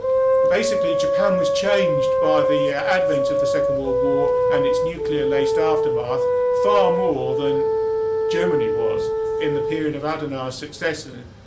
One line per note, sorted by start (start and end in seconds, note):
0.00 0.55 C5
0.55 1.65 C#5
1.65 2.75 C5
2.75 3.83 C#5
3.83 4.93 B4
4.96 6.06 A4
6.06 7.16 B4
7.17 9.92 A4